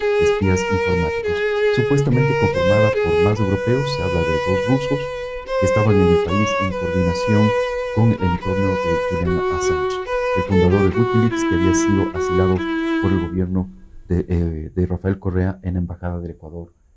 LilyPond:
\new Staff \with { instrumentName = "violin" } { \time 4/4 \tempo 4 = 143 gis'4 ais'2 gis'4~ | gis'4 ais'4 c''4 gis'4 | b'1~ | b'4 c''4 gis'4 cis''4 |
b'2.~ b'8 ais'8 | b'2 fis'2 | b'4 a'8 g'8 fis'4 e'4~ | e'4 fis'4 e'2 | }